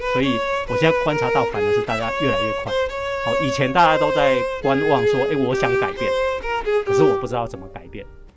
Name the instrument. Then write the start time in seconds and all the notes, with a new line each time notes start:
violin
0.00 B4
0.22 C#5
0.67 B4
1.08 A#4
1.54 G#4
1.89 E5
2.00 C#5
2.67 C5
2.89 C#5
3.76 C5
4.61 G#4
5.50 G4
5.96 C5
6.42 A#4
6.64 G#4
6.86 G4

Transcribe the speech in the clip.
所以我现在观察到，反而是大家越来越快。好，以前大家都在观望，说，诶，我想改变，可是我不知道怎么改变，